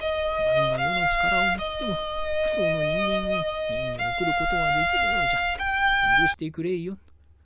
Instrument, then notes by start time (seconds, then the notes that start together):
violin
0.00 D#5
0.77 F5
1.58 D#5
3.97 F5
5.58 G5